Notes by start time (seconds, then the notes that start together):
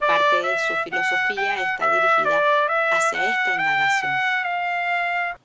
0.01 D5
0.43 E5
0.91 F#5
1.36 G5
1.56 F#5
1.80 E5
2.24 D5
2.68 E5
3.14 F#5
3.58 G5
4.02 F#5
4.44 F5